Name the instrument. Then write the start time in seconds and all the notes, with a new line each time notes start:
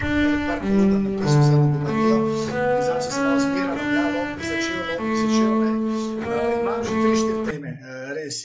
double bass
0.01 D4
0.61 G3
1.24 D3
1.87 A3
2.49 B3
3.10 C#4
3.75 D4
4.38 E4
4.98 A3
6.24 A#3
6.87 A3